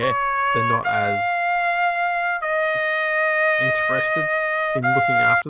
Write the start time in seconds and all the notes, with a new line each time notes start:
0.00 C#5
0.84 F5
2.41 D#5
4.82 F5